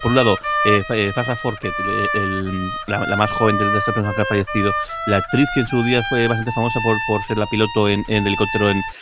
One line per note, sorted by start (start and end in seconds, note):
0.00 0.40 D#5
0.42 0.79 D5
0.79 1.60 D#5
1.62 2.43 D5
2.45 2.85 D#5
2.87 3.22 F5
3.22 4.02 D5
4.02 4.43 C5
4.46 4.86 D5
4.88 5.28 E5
5.28 5.68 F5
5.68 6.46 G5
6.46 7.27 A5
7.27 8.08 A#5
8.11 8.92 A5